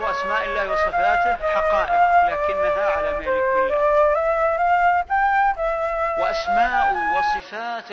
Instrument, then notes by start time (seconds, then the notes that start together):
flute
0.00 C#5
0.67 D#5
0.91 F5
1.40 D#5
1.86 F5
2.30 D5
3.25 C5
3.69 D5
4.14 E5
4.57 F5
5.09 G5
5.56 E5
6.44 F5
6.71 G5
6.93 G#5